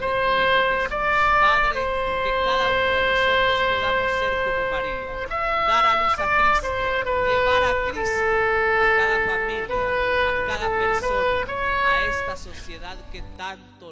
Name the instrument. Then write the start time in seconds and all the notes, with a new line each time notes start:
oboe
0.00 C5
0.90 D5
1.74 C5
5.29 E5
6.17 D5
6.62 C5
7.04 B4
7.95 A4
9.69 B4
10.60 A4
11.01 B4
11.47 C#5